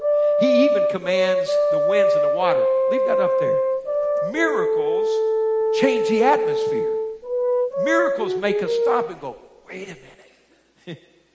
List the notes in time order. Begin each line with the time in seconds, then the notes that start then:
0.00 D5
1.00 C#5
1.45 D5
2.40 C5
3.85 D5
4.34 A4
7.22 B4
7.70 C#5
8.18 F#4
8.43 G#4
8.64 A#4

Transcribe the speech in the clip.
he even commands the winds and the water. Leave that up there. Miracles change the atmosphere. Miracles make us stop and go, Wait a minute.